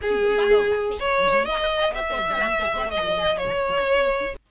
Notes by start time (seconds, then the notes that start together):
0.01 G#4
0.99 C#5
1.45 D#5
1.94 E5
2.90 D#5
3.37 C#5